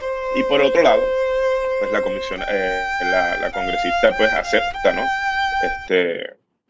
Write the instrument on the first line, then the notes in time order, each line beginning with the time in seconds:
violin
0.00 C5
2.36 G5
3.52 F5
4.10 G5
4.44 F5
4.73 G5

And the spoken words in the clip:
y por otro lado, pues la comisión, eh, la, congresista pues acepta, ¿no? Este,